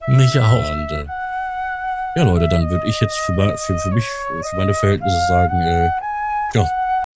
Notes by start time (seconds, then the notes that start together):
0.00 E5
1.06 F#5
2.35 E5
2.60 D#5
3.91 C#5
4.42 D#5
5.00 F5
5.48 F#5
6.00 G#5
6.55 F#5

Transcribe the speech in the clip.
Mich auch. Und äh, ja, Leute, dann würde ich jetzt für, für, für mich, für meine Verhältnisse sagen, äh, ja,